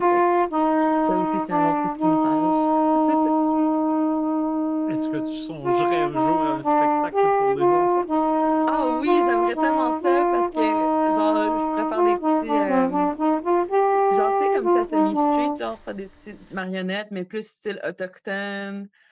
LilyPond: \new Staff \with { instrumentName = "saxophone" } { \time 4/4 \tempo 4 = 123 f'4 dis'2 d'4 | dis'1~ | dis'2.~ dis'8 f'8~ | f'8 dis'4 d'4 g'4 f'8~ |
f'8 dis'2 f'4 dis'8~ | dis'8 f'4 dis'2~ dis'8~ | dis'8 f'8 dis'8 d'8 c'8 d'8 dis'8 f'8 | g'2 f'8 dis'8 d'4 | }